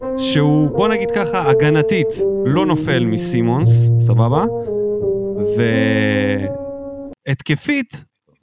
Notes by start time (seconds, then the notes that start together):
0.01 C4
0.73 A#3
1.43 A3
2.17 G3
2.49 D#3
2.88 F3
3.60 A#2
4.31 A#3
4.65 G#3
5.01 G3
5.34 G#3
5.70 C4
6.39 C#4